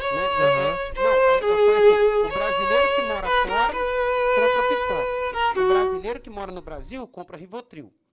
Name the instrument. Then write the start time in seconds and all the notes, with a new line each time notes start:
violin
0.00 C#5
0.95 C5
1.41 G#4
2.30 C#5
3.24 B4
3.48 A#4
3.72 B4
5.32 A#4
5.55 F#4